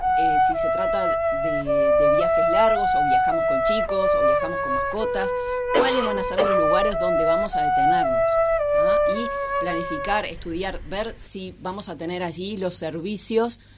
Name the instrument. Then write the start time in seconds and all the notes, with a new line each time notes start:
flute
0.00 F#5
0.53 E5
1.65 D5
2.20 E5
2.75 F#5
3.31 E5
3.87 D5
4.39 C#5
4.98 B4
6.35 D5
6.91 E5
7.50 F#5
8.03 E5
8.58 D5
9.14 C#5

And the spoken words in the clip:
si se trata de viajes largos o viajamos con chicos o viajamos con mascotas, cuáles van a ser los lugares donde vamos a detenernos. ¿ah? Y planificar, estudiar, ver si vamos a tener allí los servicios